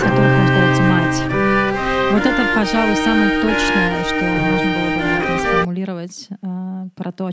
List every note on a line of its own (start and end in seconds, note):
0.00 1.31 C3
0.00 1.30 D#4
0.00 1.30 G4
0.00 1.28 C5
1.28 1.74 G3
1.28 2.17 G4
1.28 1.73 B4
1.28 1.71 D5
1.73 2.16 C4
1.73 2.17 C5
1.73 2.14 D#5
2.14 2.60 D4
2.14 2.61 F4
2.14 5.19 A#4
2.14 2.58 F5
2.61 3.47 D#4
2.61 3.48 D#4
2.61 3.46 G5
3.46 3.91 D4
3.46 3.91 F4
3.46 3.89 G#5
3.89 4.99 D#4
3.89 4.35 D#4
3.89 5.63 G5
4.37 4.79 D#3
4.79 4.99 D#4
4.99 5.20 D4
4.99 5.21 F4
5.19 5.42 C4
5.19 5.65 G4
5.19 5.41 D#5
5.42 5.64 A#3
5.42 5.65 D5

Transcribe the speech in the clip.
в которых рождается мать. Вот это, пожалуй, самое точное, что можно было бы, наверное, сформулировать э, про то, о